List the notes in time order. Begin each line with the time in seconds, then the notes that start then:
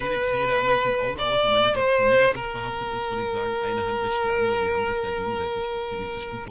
0.00 B4
1.18 D5
1.75 C5
2.35 A#4